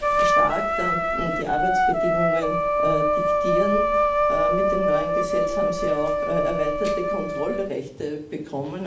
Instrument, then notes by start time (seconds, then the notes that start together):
flute
0.01 D5
0.48 E5
1.45 F#5
1.93 E5
2.41 D5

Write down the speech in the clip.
stark dann die Arbeitsbedingungen äh, diktieren. Äh, mit dem neuen Gesetz haben sie auch äh, erweiterte Kontrollrechte bekommen.